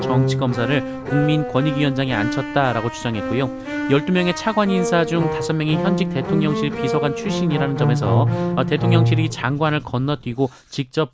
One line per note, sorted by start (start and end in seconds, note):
0.00 0.52 C3
0.54 1.05 C4
1.08 1.56 B3
1.56 2.08 C4
2.10 2.61 D4
2.61 3.13 D#4
3.13 3.65 C4
3.65 4.14 D4
4.14 4.65 D#4
4.65 5.17 A#3
5.18 5.70 D#3
5.71 6.23 F3
6.25 6.46 G3
6.46 6.72 A3
6.73 7.25 A#3
7.26 7.51 F3
7.51 7.77 D#3
7.77 8.03 D3
8.04 8.27 A#2
8.27 8.79 F3
8.79 9.30 A#2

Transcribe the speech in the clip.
정치검사를 국민권익위원장에 앉혔다라고 주장했고요. 12명의 차관 인사 중 5명이 현직 대통령실 비서관 출신이라는 점에서 어, 대통령실이 장관을 건너뛰고 직접